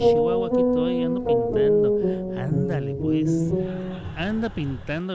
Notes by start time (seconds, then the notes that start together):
0.00 A#3
0.50 B3
1.25 A#3
1.52 G#3
2.01 F#3
2.50 C#3
2.99 D#3
3.24 E3
3.49 F#3